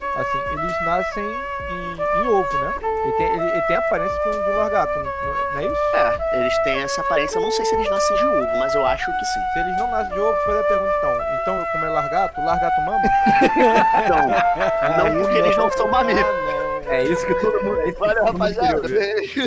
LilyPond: \new Staff \with { instrumentName = "flute" } { \time 4/4 \tempo 4 = 107 cis''4 e''4 cis''4. d''8 | cis''4 a'4 e''4 d''4~ | d''4 cis''4 d''4 e''4 | cis''4 a'4 d''4 e''4 |
fis''2 d''2 | e''2 fis''4 g''4 | a''4 g''8 f''8 e''4 d''4 | c''2 b'2 | }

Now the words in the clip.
Assim, eles nascem em, em ovo, né? Ele tem, ele, ele, tem a aparência de um, de um largato, não, não, é isso? É, eles têm essa aparência. Eu não sei se eles nascem de ovo, mas eu acho que sim. Se eles não nascem de ovo, vou fazer a pergunta então. Então, como é largato, largato mama? então, não porque eles não são mamíferos. Ah, é isso que todo mundo. É Olha, rapaziada,